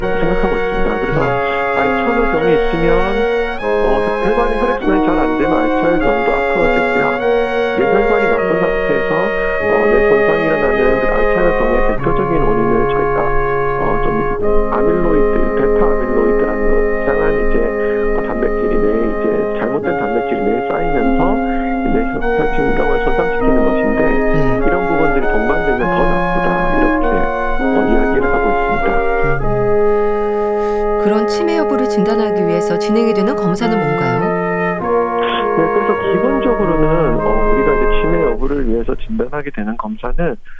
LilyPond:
<<
  \new Staff \with { instrumentName = "trumpet" } { \time 4/4 \tempo 4 = 50 fis''4 f''4 fis''4 gis''4 | fis''4 f''4 fis''8 f''8 dis''4~ | dis''2 cis''2 | dis''1~ |
dis''8 f''2 fis''4 dis''8~ | dis''8 f''8 fis''8 gis''4 fis''4 f''8~ | f''8 dis''2.~ dis''8 | f''8 dis''8 cis''2 c''4 | }
  \new Staff \with { instrumentName = "horn" } { \time 4/4 cis''2. c''4 | ais'8 c''8 cis''2.~ | cis''4 c''4 gis'2~ | gis'1~ |
gis'2~ gis'8 ais'4. | gis'4. cis''4. gis'4 | ais'8 c''2.~ c''8~ | c''4 ais'2 gis'4 | }
  \new Staff \with { instrumentName = "trombone" } { \time 4/4 ais'4 gis'4 ais'4 dis'8 f'8 | fis'4 gis'4 ais'2 | gis'4. fis'8 f'2 | c'1~ |
c'8 cis'2. dis'8~ | dis'8 cis'8 dis'8 f'4. dis'8 f'8 | g'8 gis'2.~ gis'8 | a'4 f'4 dis'2 | }
  \new Staff \with { instrumentName = "tuba" } { \time 4/4 fis4 cis'8 c'8 ais4 gis4 | dis'4 cis'8 b8 ais8 gis8 fis4 | gis2 cis2 | gis1~ |
gis8 cis'4 c'4 ais4 c'8~ | c'8 cis'4 f8. dis'16 ais8 c'8 cis'8~ | cis'8 gis2.~ gis8 | f4 ais8 gis8 g8 dis8 gis4 | }
>>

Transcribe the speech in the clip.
생각하고 있습니다. 그래서 네. 알츠하이머병이 있으면 어, 혈관의 혈액순환이 잘 안 되면 알츠하이머병도 악화가 되고요. 뇌 혈관이 나쁜 상태에서 어, 뇌 손상이 일어나는 그 알츠하이머병의 대표적인 원인을 저희가 어, 좀 아밀로이드, 베타 아밀로이드라는 것, 이상한 이제 어, 단백질이 뇌에 이제 잘못된 단백질이 뇌에 쌓이면서 뇌 신경을 손상시키는 것인데 예. 이런 부분들이 동반되면 더 나쁘다 이렇게 어, 이야기를 하고 있습니다. 음. 그런 치매 여부를 진단하기 위해서 진행이 되는 검사는 뭔가요? 네, 그래서 기본적으로는 어, 우리가 이제 치매 여부를 위해서 진단하게 되는 검사는